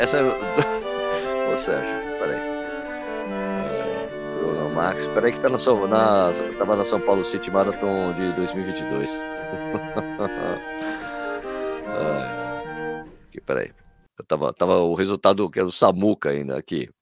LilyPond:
<<
  \new Staff \with { instrumentName = "clarinet" } { \time 4/4 \tempo 4 = 147 e''4 f''4 d''4 e''4 | g''4 fis''2. | e''4. d''2~ d''8~ | d''2. c''4 |
d''4 ais'4 f''2~ | f''4 g''2.~ | g''4 gis''4 g''4 f''4 | dis''4 f''2 g''4 | }
  \new Staff \with { instrumentName = "violin" } { \time 4/4 c''2 d''4 c''4 | a'2. b'4~ | b'4 a'4 fis'2~ | fis'2 g'4 f'4~ |
f'2. ais'4~ | ais'1~ | ais'2.~ ais'8 gis'8 | g'4 c''4 ais'2 | }
  \new Staff \with { instrumentName = "horn" } { \time 4/4 g'4 a'4 g'2 | e'4 d'2.~ | d'4 cis'4 a2~ | a2 ais4 c'4 |
ais2~ ais8 c'8 d'8 dis'8 | f'8 d'8 dis'2.~ | dis'4 f'4 dis'4 d'4 | dis'2 d'4 ais4 | }
  \new Staff \with { instrumentName = "cello" } { \time 4/4 c'4 a4 b4 c'4 | cis'4 d'4. cis'8 b8 a8 | g4 a4 d2~ | d2 g4 a4 |
ais2~ ais8 a8 ais8 c'8 | d'8 ais8 dis'2 dis4~ | dis4 d'4 dis'4 ais4 | c'8 ais8 gis4 ais4 dis4 | }
>>